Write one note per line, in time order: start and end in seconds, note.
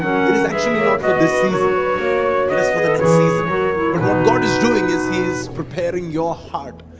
0.00 0.50 F#3
0.00 0.49 C#4
0.00 0.51 A#4
0.00 0.50 F#5
0.49 0.75 G#3
0.49 0.99 G#4
0.49 0.76 B4
0.49 1.00 E5
0.75 1.00 A#3
0.75 1.01 C#5
0.99 1.48 B3
0.99 2.73 F#4
0.99 1.26 D#5
0.99 1.51 D#5
1.27 1.50 B4
1.48 1.98 F#3
1.48 1.74 A#4
1.48 2.48 C#5
1.74 1.99 B4
1.99 2.48 A#3
1.99 2.73 C#5
2.48 2.99 B3
2.48 2.98 D#5
2.73 2.85 G#4
2.73 3.47 B4
2.85 2.98 A4
2.98 3.48 E3
2.98 3.48 G#4
2.98 3.98 C#5
3.48 3.97 F#3
3.48 3.74 F#4
3.48 3.99 A#4
3.74 3.99 E4
3.98 5.47 B2
3.98 5.48 D#4
3.98 5.49 F#4
3.98 5.48 B4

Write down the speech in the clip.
it is actually not for this season, it is for the next season. But what God is doing is He is preparing your heart.